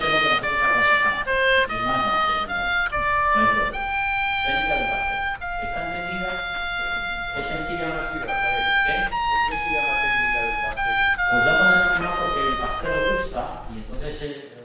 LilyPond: \new Staff \with { instrumentName = "oboe" } { \time 4/4 \tempo 4 = 145 dis''4 d''2 c''4 | dis''2 f''4 d''4~ | d''4 g''2.~ | g''4 f''2.~ |
f''1 | g''2 ais''4 gis''4~ | gis''2 g''4 f''4~ | f''4 dis''2 c''4 | }